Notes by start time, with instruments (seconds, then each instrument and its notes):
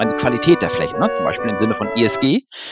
0.00 tuba D4, trombone F#4, horn A4, trumpet D5
0.46 tuba B3, horn B4
0.90 tuba A#3, horn C#5, trumpet C#5
1.34 tuba B3, horn B4, trumpet D5
1.80 tuba C#4, trombone E4, horn A4, trumpet E5
2.03 horn G4